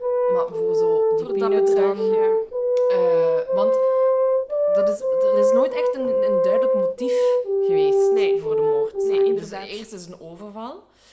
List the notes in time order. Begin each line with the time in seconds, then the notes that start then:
0.00 B4
0.51 A4
1.26 G4
1.96 A4
2.51 B4
3.46 C5
4.48 D5
5.00 C5
5.70 B4
5.97 C5
6.98 B4
7.44 G4
8.42 A4
8.93 G4